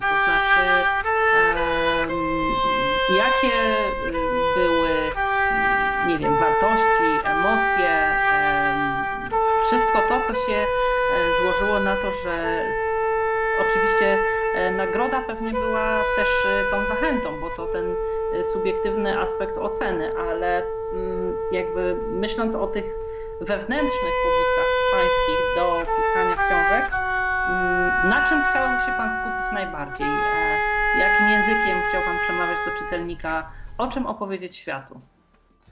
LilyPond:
\new Staff \with { instrumentName = "oboe" } { \time 4/4 \tempo 4 = 58 g'4 a'8 b'8 c''2 | b'4 g'4 a'4 g'4~ | g'4 a'4 b'2 | a'2. b'4~ |
b'4 a'2.~ | a'2. b'4~ | b'4 a'8 g'8 fis'2~ | fis'4 gis'2. | }